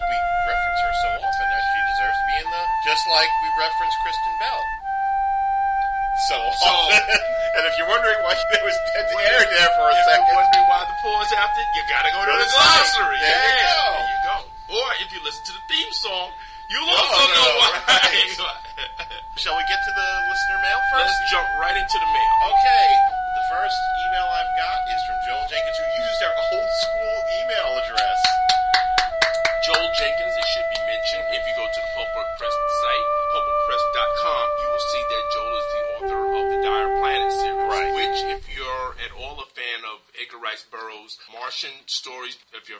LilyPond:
\new Staff \with { instrumentName = "flute" } { \time 4/4 \tempo 4 = 50 f''4 g''4 a''2 | g''2 e''2 | f''8 g''8 gis''4 g''2 | a''1~ |
a''16 g''2 a''8 g''8 fis''8.~ | fis''4~ fis''16 e''2 fis''8.~ | fis''16 e''2~ e''8. d''4~ | d''2 g'2 | }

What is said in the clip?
We reference her so often that she deserves to be in the. Just like we reference Kristen Bell. So, So- and if you're wondering why there was dead air there for a if second, you're wondering why the pause after, you gotta go to Go the to glossary. There yeah, you go. There you go. Or if you listen to the theme song, you'll Oh, also no, know why. right. Shall we get to the listener mail first? Let's jump right into the mail. Okay. The first email I've got is from Joel Jenkins, who used our old school email address. Joel Jenkins, it should be mentioned. Mm-hmm. If you go to the Pulpwork Press site, pulpworkpress.com, you will see that Joel is the author of the Dire Planet series. Right. Which, if you're at all a fan of Edgar Rice Burroughs' Martian stories, if you're